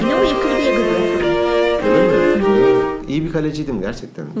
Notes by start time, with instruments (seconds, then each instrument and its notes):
0.00 cello C4, viola G4, violin C5 D#5
0.30 cello A#3
0.60 cello A3, viola F4
1.19 cello A#3, violin A#4 D5
1.79 cello C4, viola D#4, violin G#4 C5
2.10 cello D4, viola F4
2.38 cello D#4, violin G4 A#4, viola G4